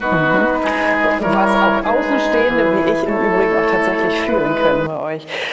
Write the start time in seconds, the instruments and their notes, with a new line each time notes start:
0.00 bassoon B3, horn D#4, oboe F#4, flute B4
0.62 bassoon G#3, oboe G#4
1.19 bassoon G3, horn E4, oboe A#4, flute C#5
1.82 bassoon G#3, horn D#4, oboe G#4, flute B4
2.45 bassoon E3, horn E4
3.05 bassoon A3, oboe A4, flute C#5
4.26 bassoon G#3, flute B4, oboe B4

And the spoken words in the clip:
Mhm. Was auch Außenstehende, wie ich im Übrigen auch tatsächlich fühlen können bei euch.